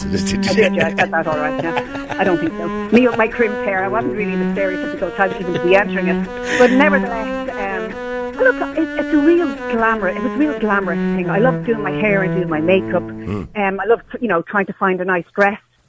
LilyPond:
\new Staff \with { instrumentName = "cello" } { \time 4/4 \tempo 4 = 144 g2. c'4 | b8 cis'8 d'4 gis4 ais4 | b4 b,4 fis4 d'4 | ais4 b4 fis4 b4 |
g4 c'4 b8 a8 b4 | cis'4 d'4. cis'8 b8 a8 | gis4 a8 gis8 fis4 e4 | d4 e4 a,2 | }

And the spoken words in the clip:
Did you? I did, yeah, I said that all right, yeah. I don't think so. Me with my crimped hair, I wasn't really the stereotypical type even to be entering it. But nevertheless, um, look, it, it's a real glamour. It was a real glamorous thing. I loved doing my hair and doing my makeup. Hmm. Um, I loved, you know, trying to find a nice dress.